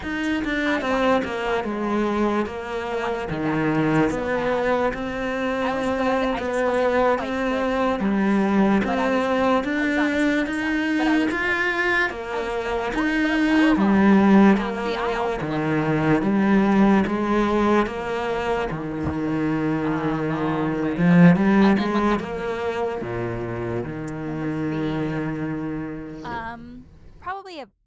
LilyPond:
\new Staff \with { instrumentName = "cello" } { \time 4/4 \tempo 4 = 73 dis'8 d'8 c'8 ais8 gis4 ais4 | dis4 b4 c'4.~ c'16 b16~ | b8. c'4 g4 c'4 d'16~ | d'8. dis'4 f'4 ais4 dis'16~ |
dis'8. g4 ais4 dis4 g16~ | g8. gis4 ais4 dis4~ dis16~ | dis4. f8 g8 gis8 ais4 | ais,4 dis2. | }